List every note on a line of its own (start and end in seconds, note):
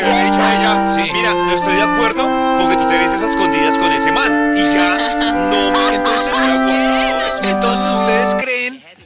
0.00 1.07 G3
0.00 0.53 D4
0.00 1.07 A#4
0.00 1.05 G5
0.53 1.05 E4
1.07 2.14 F3
1.07 1.60 F4
1.07 1.59 C5
1.07 2.12 A5
1.60 2.09 D4
1.60 2.13 D5
2.09 3.18 C4
2.09 4.20 E4
2.09 2.66 C5
2.16 3.19 G5
2.67 3.17 A#4
3.17 4.22 C#4
3.17 5.28 A4
3.17 4.24 A5
4.22 5.27 D4
4.22 6.31 D4
4.22 6.31 F5
5.28 6.35 B3
5.28 7.91 G4
6.31 7.36 C4
6.31 7.40 C4
6.31 7.36 E5
7.36 8.42 G3
7.36 8.42 B3
7.36 8.41 D5
7.92 8.42 A4